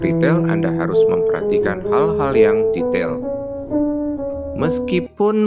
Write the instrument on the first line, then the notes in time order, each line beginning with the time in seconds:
tuba
0.00 E3
0.91 A3
1.39 G#3
1.63 F#3
1.83 G#3
2.32 A3
2.77 B3
3.21 C#4
3.70 D4
4.16 C#4
4.61 B3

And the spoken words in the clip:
retail, Anda harus memperhatikan hal-hal yang detail. Meskipun